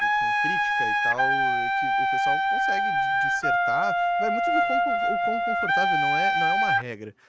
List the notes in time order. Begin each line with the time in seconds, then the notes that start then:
0.00 G#5
1.17 G5
3.42 F5
5.67 G5